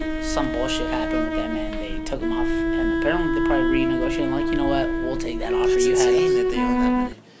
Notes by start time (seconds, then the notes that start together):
0.00 D#4
2.20 E4
5.45 F#4
6.54 B3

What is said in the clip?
some bullshit happened with them and they took them off and apparently they probably renegotiated like you know what we'll take that offer It's you had insane us. that they own that many.